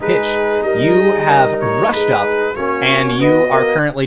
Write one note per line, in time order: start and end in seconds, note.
0.00 0.62 G#3
0.00 2.55 D#4
0.00 0.65 G#4
0.00 0.62 B4
0.62 1.90 G3
0.62 0.96 A#4
0.62 1.58 D#5
0.96 1.26 G#4
1.26 1.90 A#4
1.60 1.91 C#5
1.92 2.56 G#3
1.92 2.53 G#4
1.92 2.55 B4
2.53 3.18 A#3
2.53 3.19 C#4
2.53 3.79 F#4
2.53 3.19 C#5
3.18 3.79 B3
3.18 3.49 B3
3.18 3.79 D#5
3.49 3.79 A#3